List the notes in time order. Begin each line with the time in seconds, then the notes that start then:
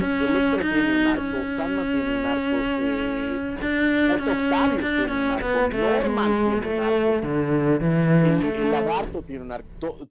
0.00 C#4
0.61 D#4
1.16 C#4
3.61 D4
4.18 C#4
4.81 D4
5.08 C#4
5.41 B3
5.72 A3
6.02 G#3
6.63 A3
7.22 D3
7.80 E3
8.42 A3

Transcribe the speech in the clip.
Electro tiene un arco, Sandman tiene un arco, eh, Otto Octavius tiene un arco, Norman tiene un arco, el, lagarto tiene un arco,